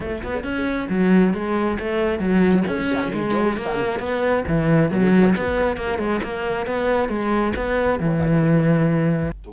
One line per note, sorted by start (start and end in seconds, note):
0.00 0.22 A3
0.23 0.43 B3
0.43 0.87 C#4
0.89 1.33 F#3
1.33 1.78 G#3
1.79 2.19 A3
2.19 2.63 F#3
2.67 3.12 C#4
3.12 3.56 G#3
3.56 3.99 A#3
3.99 4.44 B3
4.47 4.90 E3
4.90 5.34 F#3
5.36 5.76 B3
5.76 5.98 A#3
5.98 6.20 G#3
6.23 6.66 A#3
6.66 7.08 B3
7.08 7.53 G#3
7.56 7.99 B3
7.99 9.32 E3